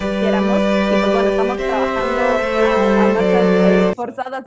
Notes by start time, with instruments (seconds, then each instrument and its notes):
0.00 cello G3, viola G4, violin B4 D5
1.58 cello C4, violin C5 E5
2.00 cello B3
2.37 cello A3, viola A4
2.76 cello G3
3.18 cello F#3, violin D5